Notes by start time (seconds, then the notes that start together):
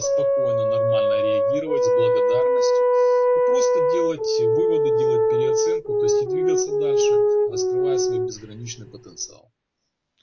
0.00 C#5
1.66 B4
4.17 A4
5.84 G#4
6.25 F#4
6.67 G#4
7.50 F#4